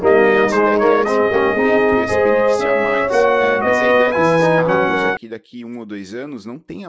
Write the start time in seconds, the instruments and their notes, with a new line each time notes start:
0.00 tuba G3, trombone A#3, horn D#4, trumpet D#5
0.50 tuba G#3, trombone G#3, trumpet C5
0.78 trombone A#3, trumpet C#5
1.03 trombone C4, horn G#4, trumpet D#5
1.30 tuba A#3, trombone C#4, horn G4
1.52 tuba C4, trombone D#4, horn G#4
2.07 tuba G#3, trombone G#4, horn C5
2.58 tuba C#4, horn C#5, trumpet E5
3.08 tuba A#3, trombone F#4, trumpet F#5
3.61 tuba B3, horn B4, trumpet D#5
4.11 tuba E3, trombone E4, trumpet G#5
4.41 trombone D#4
4.64 tuba F#3, trombone C#4, trumpet F#5
4.90 horn A#4